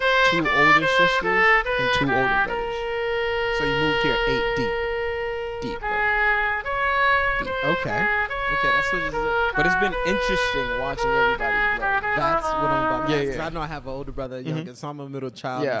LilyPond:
\new Staff \with { instrumentName = "oboe" } { \time 4/4 \tempo 4 = 145 c''4 d''4 c''4 a'4 | b'4 g'4 ais'2~ | ais'1~ | ais'2 gis'2 |
cis''2 c''4 gis'4 | cis''2 ais'4 fis'4 | b'2~ b'8 ais'4 gis'8~ | gis'8 g'8 gis'8 e'8 dis'2 | }